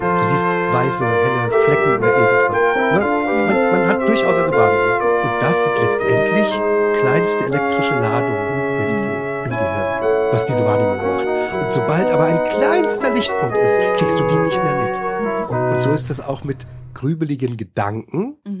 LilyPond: <<
  \new Staff \with { instrumentName = "trumpet" } { \time 4/4 \tempo 4 = 120 c''2 d''4 e''4 | f''4 g''4 f''2 | e''4 f''4 d''2 | dis''4 c''2 f''4 |
e''2. gis''4 | fis''1~ | fis''2 e''4 dis''4 | cis''2. b'4 | }
  \new Staff \with { instrumentName = "horn" } { \time 4/4 a'2 ais'2 | c''4 ais'4 a'8 b'8 c''4~ | c''2 ais'2~ | ais'4 gis'2.~ |
gis'2. cis''4~ | cis''4 b'4 fis'4 ais'4 | b'4 c''8 ais'8 gis'8 ais'8 b'4~ | b'2 ais'4 fis'4 | }
  \new Staff \with { instrumentName = "trombone" } { \time 4/4 f'2. g'4 | f'4. e'8 f'8 g'8 a'4 | g'4 f'2. | dis'2. cis'4~ |
cis'2. e'4~ | e'4 dis'4 cis'8 dis'8 e'4 | dis'2 e'8 fis'8 gis'4~ | gis'4 fis'4. e'8 dis'4 | }
  \new Staff \with { instrumentName = "tuba" } { \time 4/4 f2 ais4 a8 g8 | a4 ais8 c'8 d'4 c'4~ | c'8 ais8 a4 ais4. gis8 | g4 gis2 cis'4~ |
cis'4 cis2 cis'4 | a4 b4 ais4 fis4 | b4 gis4 cis'4 gis8 fis8 | e8 cis8 fis2 b,4 | }
>>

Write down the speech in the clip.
Du siehst weiße, helle Flecken oder irgendwas. Ne? Mhm. Man, man hat durchaus eine Wahrnehmung. Und das sind letztendlich kleinste elektrische Ladungen irgendwo Mhm. im Gehirn, was diese Wahrnehmung macht. Und sobald aber ein kleinster Lichtpunkt ist, kriegst du die nicht mehr mit. Mhm. Und so ist das auch mit grübeligen Gedanken, Mhm.